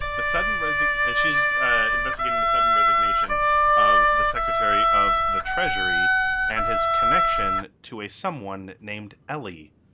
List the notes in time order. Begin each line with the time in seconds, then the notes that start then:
0.00 D5
2.18 E5
3.28 D5
4.34 E5
5.44 F#5
6.55 E5